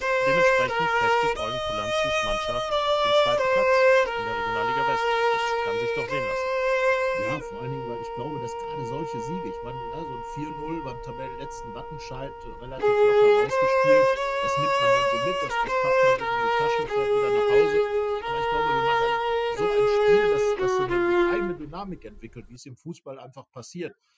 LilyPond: \new Staff \with { instrumentName = "violin" } { \time 4/4 \tempo 4 = 89 c''4 ais'4 dis''2 | d''4 c''4 ais'2~ | ais'4 c''2 ais'4~ | ais'1~ |
ais'2. gis'4 | c''4 cis''2 ais'16 c''8. | ais'4 gis'2 ais'4~ | ais'4 gis'4. fis'8 f'4 | }